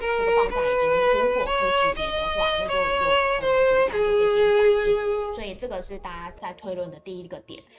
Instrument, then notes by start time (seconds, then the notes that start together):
violin
0.00 A#4
0.50 B4
1.46 C#5
1.96 D#5
2.68 C#5
3.41 C5
3.91 G#4